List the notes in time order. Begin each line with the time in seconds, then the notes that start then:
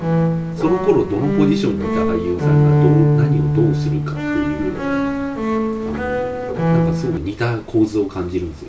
0.00 E3
0.63 F#3
1.22 G3
1.83 A3
2.40 D3
4.16 D4
4.77 C#4
5.36 A3
5.96 B3
6.57 E3